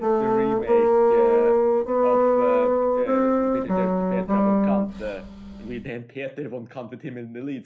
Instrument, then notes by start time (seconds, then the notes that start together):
bassoon
0.00 A3
0.66 A#3
1.85 B3
3.05 C4
3.67 F#3
4.26 G3